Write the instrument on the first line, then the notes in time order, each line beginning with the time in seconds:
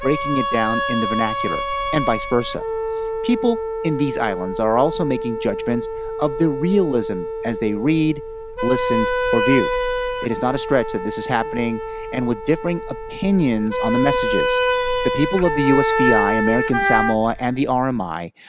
oboe
0.00 C#5
2.57 A4
8.57 B4
10.28 A4
13.69 B4
15.44 A4
16.71 G4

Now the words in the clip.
breaking it down in the vernacular, and vice versa. People in these islands are also making judgments of the realism as they read, listened, or viewed. It is not a stretch that this is mm-hmm. happening, and with differing opinions on the messages. The people of the USVI, American Samoa, and the RMI